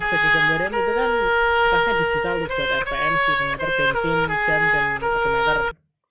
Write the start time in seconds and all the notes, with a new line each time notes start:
0.00 G#4
0.71 A#4
2.49 C5
2.85 C#5
3.58 C5
3.94 A#4
4.28 G#4
5.01 A#4